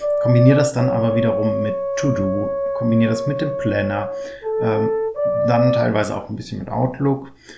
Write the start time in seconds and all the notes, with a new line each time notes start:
0.00 D5
0.74 C#5
4.42 A4
5.15 D5